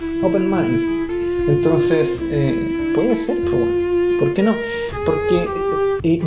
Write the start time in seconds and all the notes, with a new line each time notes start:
0.00 E4
1.08 F4
2.19 E4
3.27 F4
4.36 A#4
4.91 G#4
5.45 G4